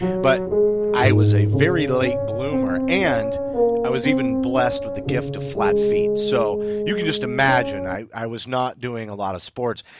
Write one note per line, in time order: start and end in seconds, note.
0.00 0.50 F#3
0.50 1.00 G#3
1.01 1.52 G#2
1.53 2.01 C#3
2.01 2.50 C#4
2.50 3.01 C4
3.04 3.54 C#4
3.54 4.03 A#3
4.03 4.54 C4
4.54 5.04 C#4
5.06 5.55 C#3
5.55 7.44 G#3
7.46 7.95 C#4